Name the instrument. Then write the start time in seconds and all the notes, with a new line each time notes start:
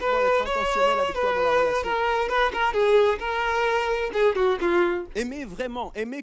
violin
0.00 B4
0.45 C#5
1.14 B4
1.83 A#4
2.29 B4
2.53 A#4
2.73 G#4
3.19 A#4
4.13 G#4
4.35 F#4
4.61 F4